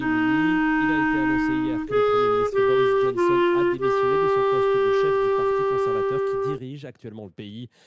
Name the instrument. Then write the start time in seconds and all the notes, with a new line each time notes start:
clarinet
0.00 D#4
1.88 G#4
2.52 G4
3.13 F4
3.78 G4